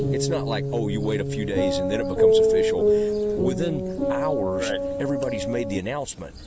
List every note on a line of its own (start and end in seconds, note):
0.00 1.52 C#3
1.55 2.16 C#4
2.16 2.77 A3
2.77 3.38 G#3
3.38 3.98 F#3
3.98 5.79 C#4